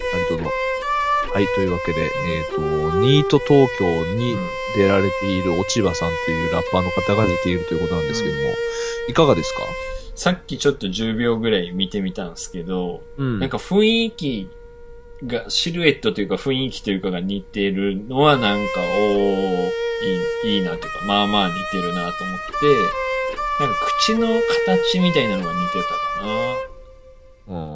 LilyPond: \new Staff \with { instrumentName = "viola" } { \time 4/4 \tempo 4 = 72 b'8 c''8 d''8 b'8 c''4 g'4 | b'4 c''2 b'4 | c''4 ais'2 c''4 | ais'1~ |
ais'1~ | ais'2 c''4 ais'4~ | ais'4 dis''2 d''8 c''8 | d''4 ais'4 c''8 d''4 c''8 | }